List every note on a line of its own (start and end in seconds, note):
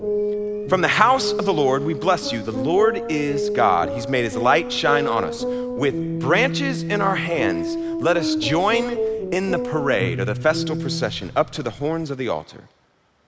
0.00 0.66 G#3
0.66 1.17 C#3
1.17 2.21 G#3
2.21 2.48 C#4
2.53 2.76 C4
2.76 3.26 A#3
3.26 3.79 G#3
3.81 4.31 C#4
4.31 4.84 B3
4.85 5.38 A#3
5.39 5.89 B3
5.89 7.34 E3
7.38 8.13 E4
8.13 8.39 D#4
8.42 8.68 C#4
8.69 8.94 B3
8.94 9.19 A3
9.19 9.45 F#3
9.47 9.99 B3
9.99 10.51 B2
10.51 11.03 E3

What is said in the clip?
From the house of the Lord, we bless you. The Lord is God. He's made his light shine on us. With branches in our hands, let us join in the parade or the festal procession up to the horns of the altar.